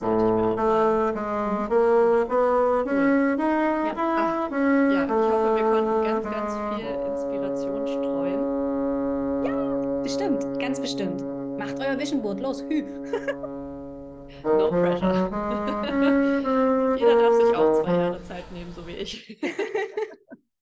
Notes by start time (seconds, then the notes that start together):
0.01 A2
0.56 A3
1.14 G#3
1.69 A#3
2.28 B3
2.84 C#4
3.37 D#4
3.95 E4
4.50 C#4
5.07 A3
6.23 G#3
6.80 C#3
14.43 D#3
14.70 F3
15.01 F#3
15.30 G#3
15.87 C#4
16.43 C4
16.99 A#3
17.55 D#3
17.85 F3